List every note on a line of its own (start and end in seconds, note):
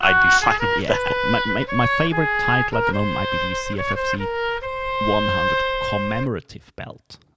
0.01 0.41 F#4
0.41 0.59 G#4
0.59 0.80 A#4
0.87 1.67 B4
1.67 2.09 C#5
2.11 2.72 G#4
2.72 2.92 A#4
2.92 3.76 C5
3.77 3.95 C#5
3.95 4.16 C5
4.19 4.61 A#4
4.61 6.27 C5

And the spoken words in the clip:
I'd be fine with Yeah, that. My, my my favorite title at the moment might be the CFFC 100 commemorative belt.